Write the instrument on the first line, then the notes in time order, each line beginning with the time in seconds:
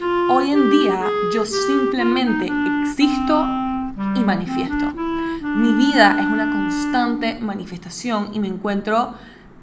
clarinet
0.00 F4
0.51 G4
0.98 G#4
1.49 G4
1.96 F4
2.23 D#4
2.45 D4
2.97 C4
3.93 G3
4.45 C4
4.67 D4
4.94 E4
5.39 D4